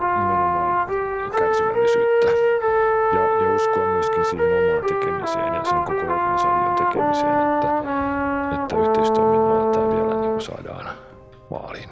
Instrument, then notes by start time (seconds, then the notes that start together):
trombone
0.00 F4
0.87 G4
1.32 A4
1.74 A#4
2.61 A4
4.38 A#4
4.82 G4
5.22 E4
5.65 F4
5.89 G4
6.08 F4
6.97 D4
7.83 C#4
8.71 A3